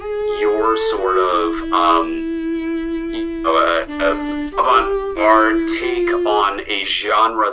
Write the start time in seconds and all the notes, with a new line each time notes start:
0.00 G#4
0.65 A4
0.97 F#4
1.31 E4
3.87 D4
4.52 G4
5.16 E4
5.79 F4